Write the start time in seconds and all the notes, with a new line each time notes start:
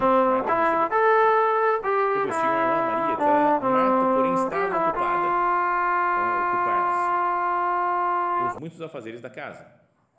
0.00 C4
0.48 E4
0.90 A4
1.83 G4
2.29 E4
3.18 D4
3.61 C4
4.51 G4
4.71 E4
4.94 F4